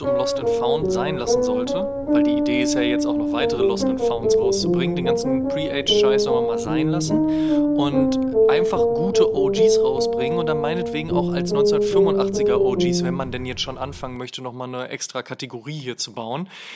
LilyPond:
\new Staff \with { instrumentName = "tuba" } { \time 4/4 \tempo 4 = 146 cis'4 ais4 fis4 b4 | cis'4 d'2.~ | d'16 ais8 g8 c'8 ais8 a8 g8 f8.~ | f16 ais8 c'8 cis'4 gis4 ais8.~ |
ais16 dis4 dis'4 d'4 c'8.~ | c'16 a4 ais4 a8 g8 a8.~ | a16 ais2~ ais8. f4 | gis4 g4 gis8 g8 f4 | }